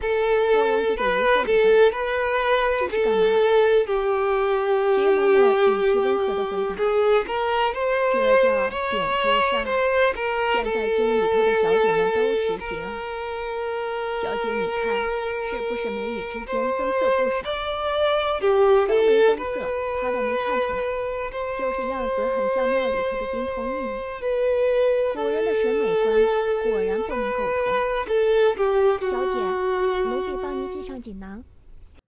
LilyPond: \new Staff \with { instrumentName = "violin" } { \time 4/4 \tempo 4 = 62 a'4 b'8 a'8 b'4 a'4 | g'2. gis'8 ais'8 | c''4 cis''4 c''8 ais'8 a'4~ | a'4 ais'2.~ |
ais'4 c''4 d''4 g'8 a'8 | b'2 c''2~ | c''4 b'4 a'2 | b'4 a'8 g'8 fis'2 | }